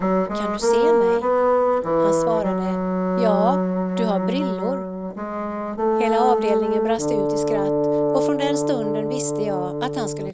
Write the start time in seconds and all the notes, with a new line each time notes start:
0.00 F#3
0.28 G#3
0.61 A#3
1.21 B3
1.83 E3
2.42 F#3
5.15 G#3
5.76 A3
6.97 D3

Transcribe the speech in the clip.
Kan du se mig? Han svarade Ja, du har brillor. Hela avdelningen brast ut i skratt och från den stunden visste jag att han skulle